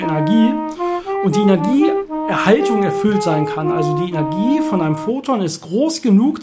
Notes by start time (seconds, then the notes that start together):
0.00 D#4
0.75 F4
1.03 G4
1.28 G#4
1.53 D4
1.78 G4
2.06 D#4
2.55 G4
3.09 G#4
3.59 F4
4.09 D#4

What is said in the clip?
Energie und die Energieerhaltung erfüllt sein kann, also die Energie von einem Photon ist groß genug